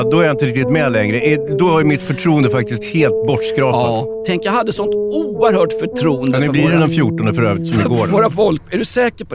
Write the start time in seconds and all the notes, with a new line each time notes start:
0.00 A3
0.60 B3
1.18 A3
1.47 G3
1.79 F#3
2.38 G#3
2.97 A3
4.76 G#3
5.34 A3
5.92 B3
6.52 E3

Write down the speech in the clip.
att då är jag inte riktigt med längre. Eh, Då ju mitt förtroende faktiskt helt bortskrapat. Ja, tänk jag hade sånt oerhört förtroende Ja, för blir det våra, den 14 för övrigt som igår. våra folk. Är du säker på